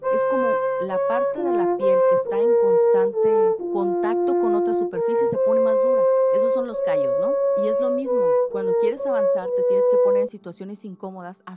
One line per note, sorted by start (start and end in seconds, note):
0.01 0.89 C5
0.89 1.34 C#5
1.37 1.79 F4
1.79 2.24 C5
2.25 3.13 A#4
3.13 3.58 A4
3.59 4.93 F4
4.93 5.33 A#4
5.33 6.68 C5
6.70 8.05 C#5
8.05 8.49 B4
8.50 8.95 A#4
8.96 9.41 C#5
9.42 10.29 B4